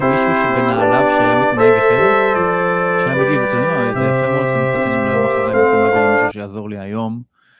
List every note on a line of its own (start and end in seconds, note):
0.00 0.76 C4
0.00 0.77 E4
0.00 1.55 G4
0.00 0.77 C5
0.76 1.55 B3
0.76 1.55 D4
0.76 1.59 D5
1.55 1.96 A3
1.55 3.13 A4
1.55 3.12 C5
1.55 2.34 E5
1.96 2.35 G3
2.34 3.14 F3
2.34 3.92 D5
3.12 3.94 G3
3.12 5.52 G4
3.12 3.91 B4
3.94 4.73 C3
3.94 6.31 C5
3.94 5.52 E5
4.75 5.12 C4
5.12 5.51 A#3
5.52 6.31 A3
5.52 5.91 C4
5.52 6.31 F5
5.93 6.31 D4